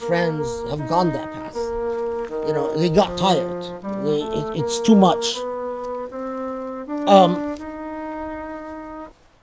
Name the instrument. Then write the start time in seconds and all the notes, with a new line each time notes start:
bassoon
0.00 A#3
0.77 D#4
1.53 A#3
2.28 D#3
3.04 F3
3.82 G3
4.18 A3
4.56 A#3
5.32 B3
6.10 C4
6.86 D4
7.58 D#4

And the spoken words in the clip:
friends have gone that path. You know, they got tired. They, it, it's too much. Um,